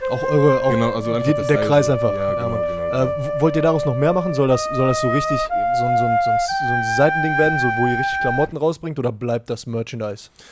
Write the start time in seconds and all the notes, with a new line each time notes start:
0.00 C5
0.98 D5
4.47 D#5
5.48 F5
6.46 G5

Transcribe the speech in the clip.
auch eure, auch genau, also die- der, Style Kreis so. einfach. Ja, Ja, genau, genau. Äh, genau. wollt ihr daraus noch mehr machen? Soll das, soll das so richtig so ein, so, so, ein, so ein Seitending werden, so, wo ihr richtig Klamotten rausbringt oder bleibt das Merchandise?